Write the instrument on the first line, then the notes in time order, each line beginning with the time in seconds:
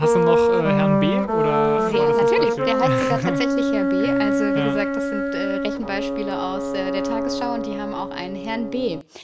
bassoon
0.00 A#3
0.63 G3
1.26 A3
1.91 A#3
2.57 C4
3.21 C#4
5.81 C#3